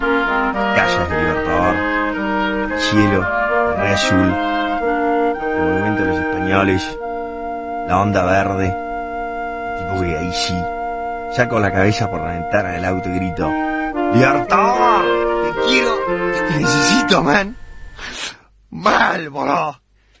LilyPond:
<<
  \new Staff \with { instrumentName = "flute" } { \time 4/4 \tempo 4 = 112 ais'4 dis''2 c''4 | ais'4 c''4 d''4 dis''4 | f''2 g''2~ | g''4 f''2.~ |
f''1~ | f''1~ | f''4 g''4 f''4 dis''4 | d''4 c''2 ais'4 | }
  \new Staff \with { instrumentName = "oboe" } { \time 4/4 f'4 ais'4 gis'8 g'8 gis'4 | ais'4 gis'8 g'8 f'4 g'4 | c''4 ais'2.~ | ais'1~ |
ais'1~ | ais'1~ | ais'2.~ ais'8 c''8~ | c''8 ais'4. a'4 f'4 | }
  \new Staff \with { instrumentName = "clarinet" } { \time 4/4 cis'8 c'8 ais4 dis'2~ | dis'2 ais4. dis'8~ | dis'4 d'4 dis'2~ | dis'4 d'2.~ |
d'1~ | d'1~ | d'4 dis'4 f'4 g'8 f'8~ | f'4 g'4 f'8 dis'8 d'4 | }
  \new Staff \with { instrumentName = "bassoon" } { \time 4/4 ais8 gis8 g8 f8 dis4 gis4 | g4 gis4. ais8 g8 c'8 | gis4 ais4 dis2~ | dis4 ais2.~ |
ais1~ | ais1~ | ais4 dis'4 d'4 g8 a8 | ais4 dis4 f4 ais,4 | }
>>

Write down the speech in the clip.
las calles de Libertador, el cielo, re azul, el monumento a los españoles, la onda verde, y tipo que ahí sí, saco la cabeza por la ventana del auto y grito, ¡Libertador! ¡Te quiero! y ¡Te necesito, man! ¡Mal, boludo!